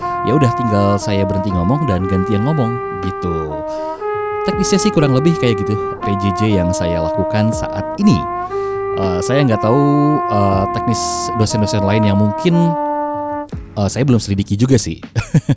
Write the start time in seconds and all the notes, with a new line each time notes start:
0.00 F4
0.99 D#4
1.48 F4
1.99 G4
3.48 D#4
3.99 G#4
4.96 G4
6.00 F4
6.49 D#4
8.00 F4
8.49 G4
9.50 F4
11.48 D#4
12.49 D4